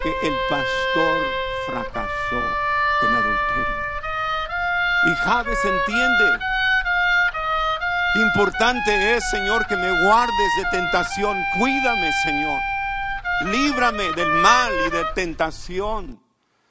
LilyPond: \new Staff \with { instrumentName = "oboe" } { \time 4/4 \tempo 4 = 127 c''1 | d''1~ | d''8 dis''4 f''2 cis''8~ | cis''8 f''4 fis''4 f''4 dis''8~ |
dis''8 f''4. fis''8 gis''4 fis''8~ | fis''8 f''4 ais''4 f''4 g''8~ | g''1 | f''8 dis''8 d''8 dis''8 d''4 c''8 d''16 dis''16 | }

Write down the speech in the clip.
que el pastor fracasó en adulterio. Y Javes entiende importante es, Señor, que me guardes de tentación. Cuídame, Señor. Líbrame del mal y de tentación.